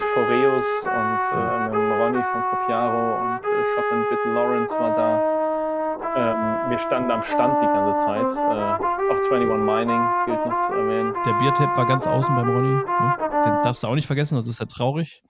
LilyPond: \new Staff \with { instrumentName = "trombone" } { \time 4/4 \tempo 4 = 140 gis'2 fis'2 | gis'4 fis'2. | gis'2. dis'4~ | dis'2 e'2~ |
e'4 d'2 c'8 d'8 | e'8 f'8 g'2 f'4 | dis'8 f'8 g'4 f'2 | dis'8 f'8 g'4 f'8. dis'16 d'4 | }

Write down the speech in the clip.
Foreus und ja. äh, mit dem Ronny von Copiaro und äh, Shop and Bit Lawrence war da. Ähm, wir standen am Stand die ganze Zeit. Äh, auch 21 Mining gilt noch zu erwähnen. Der Biertap war ganz außen beim Ronny. Ne? Den darfst du auch nicht vergessen, das ist ja traurig.